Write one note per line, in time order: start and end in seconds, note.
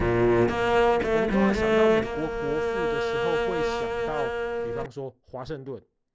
0.00 0.48 A#2
0.48 1.00 A#3
1.03 1.28 A3
1.31 1.54 G3
1.54 2.03 A3
2.03 4.85 A#3